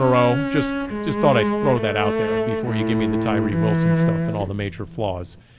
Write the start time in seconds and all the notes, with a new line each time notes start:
0.00 C#4
0.89 G#3
1.76 A3
2.66 A2
3.51 E3